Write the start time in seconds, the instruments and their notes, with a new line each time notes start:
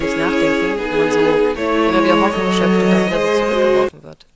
0.00 cello C#4, viola E4, violin G#4 C#5
0.77 cello B3, viola D#4, violin G#4
1.55 cello A3, viola E4, violin C#5
1.93 cello G#3
2.31 cello F#3, viola A4, violin D#5
3.10 cello G#3, viola G#4, violin C5
3.51 viola F#4